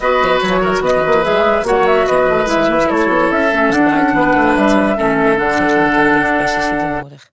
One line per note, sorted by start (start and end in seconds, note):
0.00 0.41 B3
0.00 1.22 F#4
0.00 0.61 B4
0.00 0.40 D#5
0.40 0.80 F#3
0.40 0.82 C#5
0.61 0.82 A#4
0.80 1.01 B3
0.80 1.66 B4
0.80 1.24 D#5
1.06 1.24 A#3
1.22 1.63 G#3
1.22 1.64 G#4
1.22 1.65 E5
1.63 2.04 A#3
1.63 2.45 F#4
1.63 2.06 C#5
1.63 1.86 F#5
1.86 2.06 E5
2.06 2.29 B3
2.06 2.88 B4
2.06 2.48 D#5
2.29 2.46 A3
2.45 2.67 G#3
2.45 3.48 E4
2.45 2.90 E5
2.70 2.90 E3
2.88 3.08 A3
2.88 4.12 A4
2.88 3.31 C#5
3.08 3.28 B3
3.31 3.52 C#4
3.31 3.71 E5
3.52 3.72 A3
3.52 3.73 C#4
3.71 3.92 D4
3.71 4.96 D4
3.71 4.54 F#5
3.92 4.13 C#4
4.14 4.35 B3
4.14 4.96 B4
4.36 4.56 A3
4.55 4.97 G3
4.55 5.38 E5
4.96 5.39 A3
4.96 5.36 C#4
4.96 7.03 A4
5.36 6.20 D3
5.36 7.01 D4
5.36 7.03 F#5
6.20 7.02 D4